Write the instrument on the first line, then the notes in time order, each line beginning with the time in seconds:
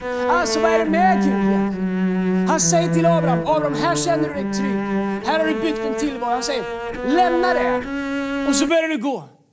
cello
0.00 B3
0.41 A3
0.87 G3
1.71 F#3
2.61 E3
3.47 D3
4.34 G3
5.21 A3
6.07 A#3
6.95 B3
7.84 C#4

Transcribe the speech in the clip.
Alltså vad är det med Gud egentligen? Han säger till Abraham, Abraham här känner du dig trygg. Här har du byggt en tillvaro. Han säger, lämna det och så börjar du gå.